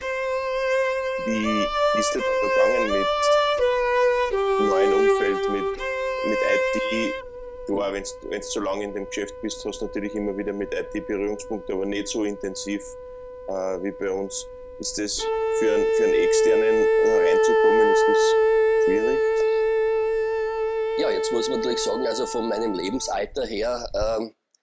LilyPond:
\new Staff \with { instrumentName = "violin" } { \time 4/4 \tempo 4 = 83 c''2 d''4 c''4 | d''4 b'4 g'2 | c''2 b'2~ | b'1~ |
b'1~ | b'4 a'2.~ | a'1~ | a'1 | }